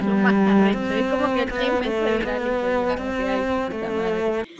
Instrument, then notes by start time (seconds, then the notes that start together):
cello
0.00 G3
0.73 C4
1.50 B3
1.83 A3
2.23 B3
2.97 C4
3.71 A3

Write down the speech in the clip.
es lo más arrecho. Y es como que el chisme se viraliza. Yo como que, ay, su puta madre.